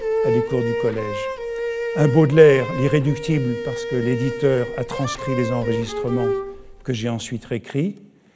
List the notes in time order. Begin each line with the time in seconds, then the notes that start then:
0.00 A4
0.46 A#4
0.97 C5
1.37 A#4
2.31 C5
3.05 A#4
4.92 C5
5.03 D5
5.18 C5
5.62 A#4
5.87 G#4
6.07 G4